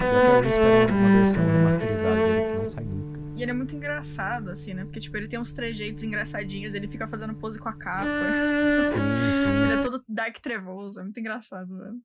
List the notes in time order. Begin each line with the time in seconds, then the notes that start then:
0.00 B3
0.43 A3
0.89 G3
1.36 E3
1.79 A3
2.68 D3
8.01 D4
8.97 C#4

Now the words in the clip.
E eu até É. hoje espero uma versão remasterizada dele que não sai nunca. E ele é muito engraçado, assim, né? Porque, tipo, ele tem uns trejeitos engraçadinhos, ele fica fazendo pose com a capa. Sim, sim. Ele é todo dark trevoso, é muito engraçado, velho.